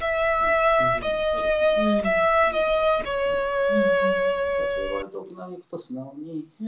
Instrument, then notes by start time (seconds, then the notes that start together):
violin
0.00 E5
1.01 D#5
2.04 E5
2.52 D#5
3.05 C#5